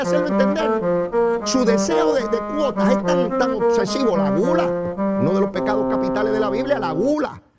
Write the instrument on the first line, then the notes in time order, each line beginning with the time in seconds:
bassoon
0.03 F3
0.28 G3
0.57 A3
0.80 F3
1.11 A#3
1.40 G#3
1.65 G3
1.88 D#3
2.19 G#3
2.74 G3
3.02 F3
3.29 C4
3.58 A#3
3.85 G#3
4.13 G3
4.40 F3
4.95 G3
5.53 C3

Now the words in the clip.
hacerlo entender. Su deseo de, cuotas es tan, tan obsesivo, la gula. Uno de los pecados capitales de la Biblia, la gula.